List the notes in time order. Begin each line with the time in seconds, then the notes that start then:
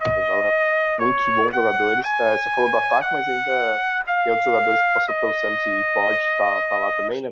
0.00 D#5
0.99 C#5
1.52 F#5
2.03 G#5
3.01 F#5
4.07 F5
5.07 D#5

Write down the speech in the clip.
vale muitos bons jogadores. É, você falou do ataque, mas ainda tem outros jogadores que passou pelo Santos e pode estar tá, tá lá também, né?